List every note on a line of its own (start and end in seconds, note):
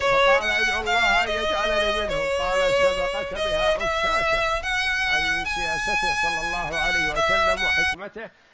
0.00 0.40 C#5
0.40 0.82 F#5
0.86 1.25 F5
1.25 2.09 D#5
2.09 3.35 C#5
3.35 3.77 D#5
3.79 4.62 E5
4.62 5.45 F#5
5.45 6.70 G#5
6.71 7.13 F#5
7.15 7.56 E5
7.56 7.95 F#5